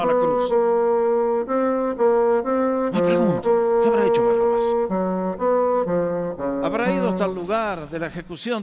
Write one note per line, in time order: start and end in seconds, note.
0.00 0.48 B3
0.48 1.46 A#3
1.46 1.95 C4
1.97 2.43 A#3
2.43 2.92 C4
2.92 3.41 F3
3.43 4.88 A#3
4.88 5.37 F#3
5.37 5.85 B3
5.85 6.34 F3
6.37 6.84 C#3
6.84 7.33 F#3